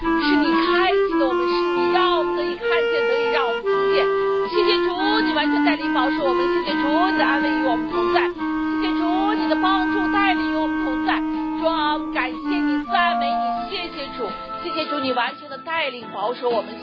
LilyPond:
\new Staff \with { instrumentName = "clarinet" } { \time 4/4 \tempo 4 = 140 e'8 d'8 e'8 f'8 g'8 e'8 f'4~ | f'2 ais'2~ | ais'8 g'2 f'4 dis'8~ | dis'8 d'4 dis'4 f'4 dis'8~ |
dis'2~ dis'8 f'4 dis'8~ | dis'1~ | dis'1~ | dis'4 d'4 ais2 | }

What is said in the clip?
是你开启的我们，是你让我们得以看见，得以让我们听见。谢谢主，你完全带领保守我们。谢谢主，你的安慰与我们同在。谢主，你的帮助带领与我们同在。主啊，感谢你，赞美你，谢谢主。谢谢主，你完全的带领保守我们。